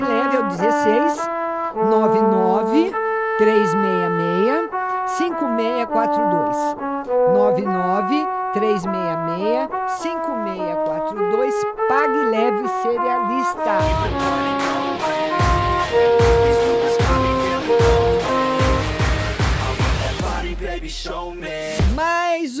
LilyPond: \new Staff \with { instrumentName = "trombone" } { \time 4/4 \tempo 4 = 102 cis'4 d'4 e'4 a4~ | a4 a'2. | fis'4 e'4 d'4. cis'8 | b4 fis'2 e'4 |
dis'8 fis'8 e'4 dis'4 gis'4 | a'4 gis'8 fis'8 f'4 dis'4 | cis'4. dis'8 f'4 ais4~ | ais4 c'4 ais4 c'4 | }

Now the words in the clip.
Leve é o 16 99 366 5642. 99 366 5642. Pague leve cerealista. Mais